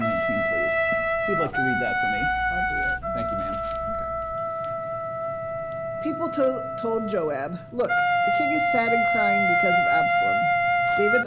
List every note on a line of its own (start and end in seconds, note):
0.00 1.50 E5
1.52 3.01 F#5
3.01 7.88 E5
7.88 11.23 F5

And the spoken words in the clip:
19, please. Who would like to read that for me? I'll do it. Thank you, ma'am. Okay. People to- told Joab, Look, the king is sad and crying because of Absalom. David's